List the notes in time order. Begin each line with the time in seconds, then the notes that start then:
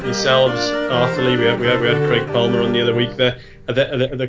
0.00 G3 A#3 G4 D#5
0.23 A3 C4
0.45 A#3 D4 F4 D5
0.72 A#4
0.90 E3 G4 C5
1.14 F#3 D4 A4
1.36 G3 G4 A#4
1.59 C3 D#4 A4 C5
1.80 D3 D4 F#4 A4
2.05 C4
2.26 G3 A#3 D4 G4